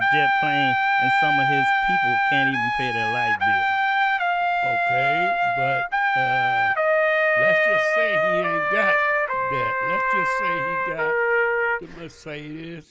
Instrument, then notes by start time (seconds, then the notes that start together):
trumpet
0.00 G5
2.52 G#5
3.40 G5
4.19 F5
5.91 G5
6.76 D#5
8.43 D5
9.28 C5
10.97 A#4